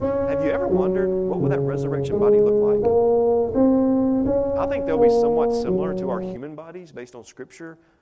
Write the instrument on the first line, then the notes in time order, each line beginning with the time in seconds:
tuba
0.00 C#4
0.69 F#3
1.39 C#3
2.11 G#3
2.82 A#3
3.54 C4
4.25 C#4
4.96 A#3
5.67 F#3